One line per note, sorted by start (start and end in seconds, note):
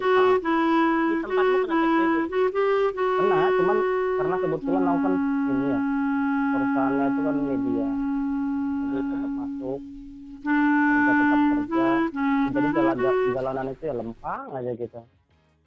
0.00 0.41 F#4
0.41 1.25 E4
1.26 1.66 F#4
1.66 2.28 E4
2.28 2.49 F#4
2.52 2.93 G4
2.93 4.59 F#4
4.59 10.42 C#4
10.42 11.67 D4
11.67 12.09 E4
12.12 12.51 C#4
12.51 12.72 D4
12.72 12.93 E4
12.95 13.36 F#4